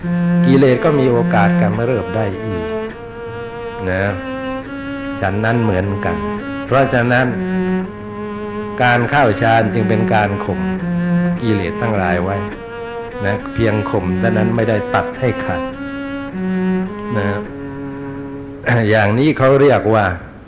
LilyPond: \new Staff \with { instrumentName = "cello" } { \time 4/4 \tempo 4 = 103 f4 a4 f4 ais4 | a4 ais2 c'4 | cis'4 ais4 gis4 cis'8 c'8 | ais8 fis4 gis2 cis'8~ |
cis'8 fis4 gis8 fis8 f4 ais8 | gis8 fis8 gis8 ais4 b8 cis'4 | fis4 b4 c'4 cis'4 | fis4 gis4 cis2 | }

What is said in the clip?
กิเลสก็มีโอกาสกำเริบได้อีกนะฉันนั้นเหมือนกันเพราะฉะนั้นการเข้าฌานจึงเป็นการข่มกิเลสทั้งหลายไว้นะเพียงข่มเท่านั้นไม่ได้ตัดให้ขาดนะอย่างนี้เขาเรียกว่า